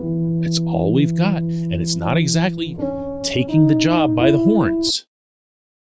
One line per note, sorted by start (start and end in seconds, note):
0.00 2.78 E3
2.78 3.48 C#4
3.48 4.18 D#4
4.20 4.89 E4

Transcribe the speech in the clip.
It's all we've got. And it's not exactly taking the job by the horns.